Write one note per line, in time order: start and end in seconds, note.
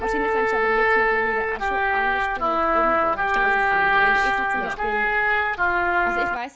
0.00 1.59 A4
1.59 2.39 G4
2.39 3.16 E4
3.16 4.76 G4
4.77 5.57 G#4
5.57 6.37 F4